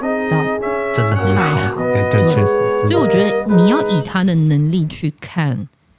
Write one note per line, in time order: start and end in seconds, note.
0.00 0.58 C4
0.00 0.59 D#4
0.00 1.16 G#4
0.00 0.60 D#5
0.59 1.74 C#4
0.59 1.19 C#4
0.59 1.15 E5
1.15 1.76 A#3
1.15 2.32 F#4
1.15 1.72 F#5
1.76 2.33 B3
1.76 2.90 B3
1.76 2.34 D#5
2.33 2.90 G#3
2.33 2.90 G#4
2.33 2.92 C#5
2.90 3.48 G3
2.90 3.48 A#3
2.90 3.47 A#4
2.90 3.48 D#5
3.47 4.07 G#3
3.47 4.06 D#4
3.47 4.04 G#4
3.47 4.06 B4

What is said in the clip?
到真的很好，哎，对，确实。所以我觉得你要以他的能力去看